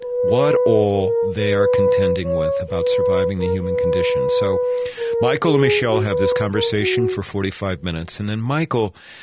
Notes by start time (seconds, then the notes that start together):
0.00 B4
0.93 A#4
1.36 B4
2.21 C#5
2.68 B4
3.38 A#4
3.59 B4
4.97 A#4
5.43 G#4
5.89 F#4
6.06 B4
6.54 A#4
6.79 F#4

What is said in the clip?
what all they are contending with about surviving the human condition. So Michael and Michelle have this conversation for 45 minutes, and then Michael